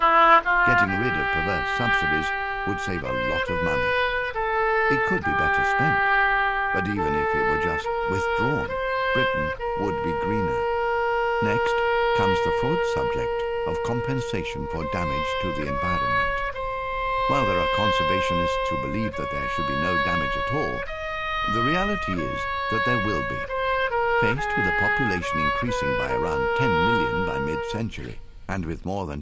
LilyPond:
\new Staff \with { instrumentName = "oboe" } { \time 4/4 \tempo 4 = 69 e'8 f'8 g'2~ g'8 c''8 | b'4 a'4 g'2 | a'4 ais'4 c''4 ais'4~ | ais'1~ |
ais'4 c''4 cis''4 c''4~ | c''2 cis''2 | dis''4. cis''4. c''8 ais'8 | gis'4 cis''8 b'8 ais'2 | }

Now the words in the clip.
Getting rid of perverse subsidies would save a lot of money. It could be better spent, but even if it were just withdrawn, Britain would be greener. Next comes the fraught subject of compensation for damage to the environment. While there are conservationists who believe that there should be no damage at all, the reality is that there will be. Faced with a population increasing by around 10 million by mid-century, and with more than